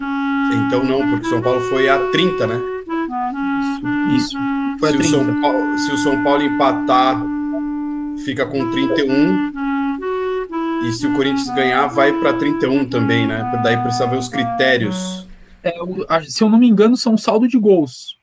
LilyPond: \new Staff \with { instrumentName = "clarinet" } { \time 4/4 \tempo 4 = 126 cis'2 d'8 e'8 fis'4~ | fis'2 e'8 b8 cis'4 | d'4 cis'4 d'2~ | d'1~ |
d'2 e'4 d'4 | cis'4 fis'4 e'4 d'8 cis'8 | b4 e'4.~ e'16 d'16 cis'4 | b2 ais4 fis4 | }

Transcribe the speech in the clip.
Então não, porque São Paulo foi a 30, né? Isso, isso. Foi se, a 30. O São Paulo, se o São Paulo empatar, fica com 31. E se o Corinthians ganhar, vai para 31 também, né? Daí precisa ver os critérios. É, se eu não me engano, são saldo de gols.